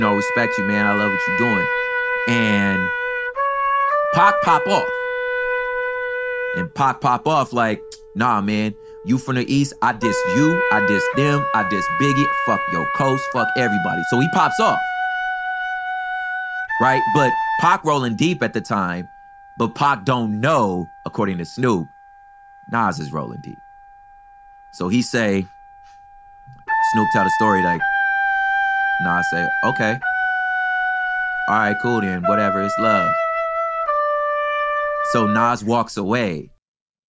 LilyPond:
\new Staff \with { instrumentName = "trumpet" } { \time 4/4 \tempo 4 = 54 b'2. cis''8 d''8 | b'2 a'2~ | a'4 b'4 cis''2 | fis''2. a''4 |
g''1~ | g''1 | a''4 g''2 fis''4~ | fis''4 e''4. d''4. | }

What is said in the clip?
know, respect you, man. I love what you're doing. And Pac pop off. And Pac pop off like, nah, man. You from the East, I diss you, I diss them, I diss Biggie, fuck your coast, fuck everybody. So he pops off. Right? But Pac rolling deep at the time, but Pac don't know, according to Snoop, Nas is rolling deep. So he say, Snoop tell the story like, Nas say, okay. All right, cool then, whatever, it's love. So Nas walks away.